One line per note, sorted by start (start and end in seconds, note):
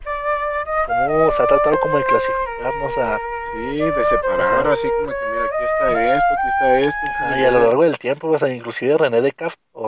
0.05 0.65 D5
0.65 0.87 D#5
0.88 1.08 F5
1.08 1.29 D#5
1.29 1.71 D5
1.71 2.45 C5
2.45 3.75 A#4
3.79 4.22 D5
4.22 4.63 C5
4.63 5.06 A#4
5.09 5.51 C#5
5.51 5.94 D#5
5.94 6.36 F5
6.36 6.79 G5
6.80 7.66 G#5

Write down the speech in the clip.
cómo se ha tratado como de clasificarnos a, Sí, de separar, Ajá. así como que mira, aquí está esto, aquí está esto. esto es Ah, y a lo largo del tiempo, o sea, inclusive René Descartes, o